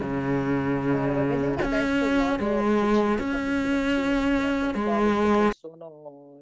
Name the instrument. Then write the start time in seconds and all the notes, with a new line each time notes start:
cello
0.00 C#3
1.61 C#4
2.39 G#3
3.18 C#4
4.74 G#3